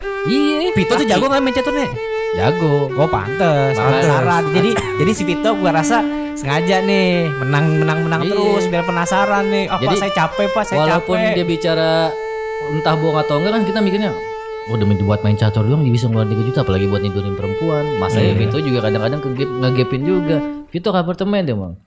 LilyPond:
\new Staff \with { instrumentName = "violin" } { \time 4/4 \tempo 4 = 93 g'4 a'4 b'4 a'4~ | a'8 fis'8 g'8 a'4 g'4 fis'8 | d'2 a'4 g'4~ | g'4 a'8 ais'8 c''8 a'8 d''4 |
c''8 ais'8 a'2.~ | a'1~ | a'4 g'2 a'4~ | a'8 g'4. fis'4 d'4 | }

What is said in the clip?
Iya. Vito tuh jago nggak main catur nih? Jago. Oh pantes, Pantes. penasaran. Jadi jadi si Vito gua rasa sengaja nih menang menang menang Iya. terus biar penasaran nih. Apa Jadi, saya capek pak, saya Walaupun capek. dia bicara entah bohong atau enggak kan kita mikirnya Oh demi buat main catur doang bisa ngeluarin 3 juta apalagi buat nidurin perempuan. Masanya Vito juga kadang-kadang ngegepin juga. Vito ke apartemen dia bang.